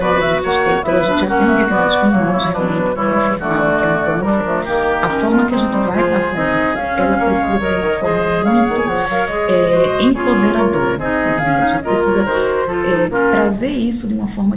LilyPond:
<<
  \new Staff \with { instrumentName = "flute" } { \time 4/4 \tempo 4 = 142 d''8 e''8 fis''4 e''4 fis''8 e''8 | d''4 cis''4 b'4 cis''4 | d''2 ais'2~ | ais'4 c''2 dis''4 |
f''2 dis''2 | f''8 fis''16 gis''16 fis''8 f''8 dis''2 | cis''2 dis''4 f''4 | dis''8 cis''8 c''2 ais'4 | }
  \new Staff \with { instrumentName = "oboe" } { \time 4/4 b'4 cis''4 b'4 fis'4~ | fis'4. e'8 d'4 e'4 | fis'2 d'4 g'4~ | g'8 f'8 dis'4 gis'2~ |
gis'4 cis''2 c''4 | cis''2. c''4 | gis'4 ais'4 gis'2 | ais'2 a'4 f'4 | }
  \new Staff \with { instrumentName = "clarinet" } { \time 4/4 fis'2 e'8 d'8 cis'4 | b4 ais4 fis4 g4 | a2 g8 a8 ais4 | cis'4 c'4 f'4 dis'4 |
cis'2 ais'4 gis'4~ | gis'4. ais'8 gis'4 fis'4 | f'2 dis'4 cis'8 dis'8 | f'4 fis'4 f'8 dis'8 cis'4 | }
  \new Staff \with { instrumentName = "bassoon" } { \time 4/4 b4 ais4 b4 ais4 | b4 fis4 b,4 e4 | d2 g8 f8 dis4~ | dis4 gis8 g8 f4 c'4 |
cis'8 c'8 ais8 gis8 fis8 dis8 gis4 | cis8 dis8 f8 fis8 gis2 | cis4 ais4 c'4 cis'4 | ais4 dis4 f4 ais4 | }
>>